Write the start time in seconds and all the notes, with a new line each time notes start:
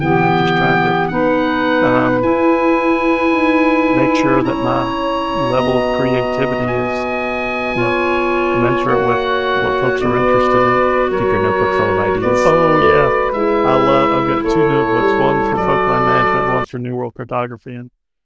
0.00 E3 B3 G4 G5
1.07 B3 D#4 B4 F#5
2.22 E4 G#5
3.31 D#4
4.44 C#4 C#5 A#5
5.54 B3 F#4 D#5
6.67 G#5
7.75 F4 C#5
8.87 A#3 F#4 F#5
10.00 B3 B4 D5
11.08 F#3 A#4 C#5
12.21 B3 B4 D5
12.78 A3
13.32 G#3 E4 E5
14.42 A3 A4 C#5
14.98 G3
15.56 F#3 F#4 D5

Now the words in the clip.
You know, just trying to um, make sure that my level of creativity is, you know, commensurate with what folks are interested in. Keep your notebook full of ideas. Oh yeah, I love. I've got two notebooks, one for Folk Land Management, one for New World Cartography, and